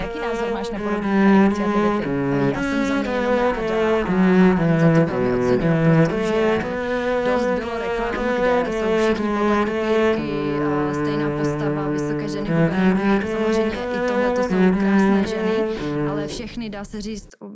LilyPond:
\new Staff \with { instrumentName = "cello" } { \time 4/4 \tempo 4 = 118 ais4. gis8 g4 gis4 | cis4 cis'4 b4 a4 | fis4 e4 b,4 e4 | a4 b2 ais4 |
b4 a4 gis4 a4 | d1~ | d8 e8 fis8 g8 a4 b4~ | b8 fis8 g4 a4 d4 | }